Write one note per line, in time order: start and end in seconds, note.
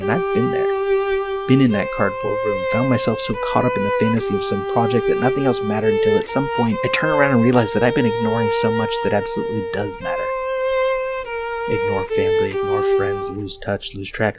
0.00 1.67 G4
1.70 3.33 C5
3.33 4.16 B4
4.18 5.82 G4
5.82 6.24 A4
6.27 6.69 A#4
6.70 7.51 C5
7.51 10.00 A#4
10.00 11.24 C5
11.24 12.08 A#4
12.08 12.50 A4
12.52 13.35 G4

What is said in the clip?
and I've been there. Been in that cardboard room, found myself so caught up in the fantasy of some project that nothing else mattered until at some point I turn around and realize that I've been ignoring so much that absolutely does matter. Ignore family, ignore friends, lose touch, lose track